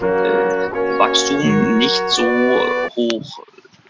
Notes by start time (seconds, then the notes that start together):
0.00 F#3 A#3 C#4 F#4
0.70 A#3 C#4 F#4 C#5
1.43 F#3 F#4 A#4
2.16 B3 B4 D5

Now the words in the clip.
äh, Wachstum hm. nicht so hoch